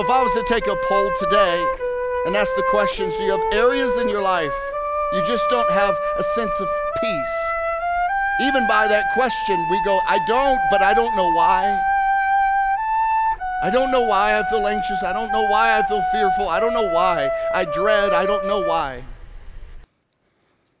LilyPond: \new Staff \with { instrumentName = "flute" } { \time 4/4 \tempo 4 = 102 b'4 c''4 d''8 c''8 b'4 | c''4 a'4 b'4 cis''4 | d''2.~ d''8. e''16~ | e''4~ e''16 f''8 g''2 a''16~ |
a''4.~ a''16 g''4 a''4 g''16~ | g''4.~ g''16 a''4 fis''4~ fis''16~ | fis''2 g''4 fis''4 | e''2 d''2 | }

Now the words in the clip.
if I was to take a poll today and ask the questions do you have areas in your life you just don't have a sense of peace? Even by that question, we go, I don't, but I don't know why. I don't know why I feel anxious. I don't know why I feel fearful. I don't know why I dread. I don't know why.